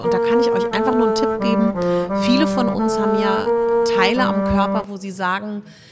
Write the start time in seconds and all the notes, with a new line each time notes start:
0.03 A#3
0.70 A3
1.38 G3
1.74 F3
2.08 G3
2.77 A3
3.43 A#3
4.14 G3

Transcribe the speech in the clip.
Und da kann ich euch einfach nur einen Tipp geben. Viele von uns haben ja Teile am Körper, wo sie sagen,